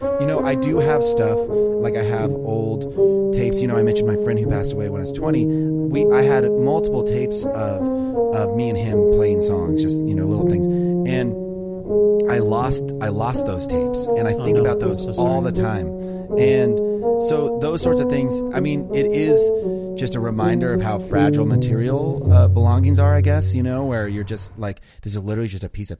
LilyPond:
\new Staff \with { instrumentName = "tuba" } { \time 4/4 \tempo 4 = 81 cis'8 c'8 ais4 gis4 cis4 | g4 gis4 cis4 dis4 | gis2 cis'8 c'8 ais4 | gis4 dis4 f4 fis4 |
gis4 cis4 cis'8 b8 ais8 gis8 | fis8 f8 fis4 gis4 ais4 | b4 fis8 gis8 a8 fis4 f8 | fis8 d8 b,8 cis8 fis,2 | }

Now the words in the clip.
you know, I do have stuff like I have old tapes. You know, I mentioned my friend who passed away when I was 20. We I had multiple tapes of of me and him playing songs, just you know, little things, and I lost I lost those tapes, and I think Oh, no. about those so all the time. And so those sorts of things. I mean, it is just a reminder of how fragile material uh, belongings are. I guess you know where you're just like this is literally just a piece of